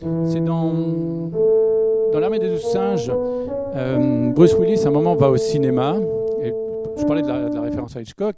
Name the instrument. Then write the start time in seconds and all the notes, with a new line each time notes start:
tuba
0.01 E3
1.32 A3
2.62 A#3
3.07 B3
3.47 C#4
3.92 D4
4.37 A3
6.96 D4